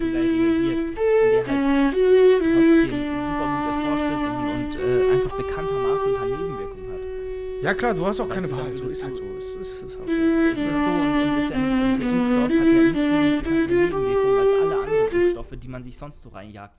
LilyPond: \new Staff \with { instrumentName = "viola" } { \time 4/4 \tempo 4 = 125 e'2 a'4 cis'4 | fis'4 e'4 d'2~ | d'2 fis'4 g'4~ | g'2 fis'2~ |
fis'1~ | fis'4 e'4 d'2 | c'4 b4 e'4 d'4 | e'8 f'8 g'2 a'8 f'8 | }